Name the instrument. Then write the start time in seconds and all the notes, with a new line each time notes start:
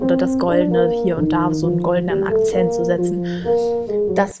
tuba
0.00 C4
0.49 D4
0.71 A#3
1.17 D#3
1.62 F3
2.08 G3
2.28 A3
2.52 A#3
2.96 F3
3.44 A#3
3.87 G#3
4.07 F#3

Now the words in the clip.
oder das Goldene hier und da so einen goldenen Akzent zu setzen. Das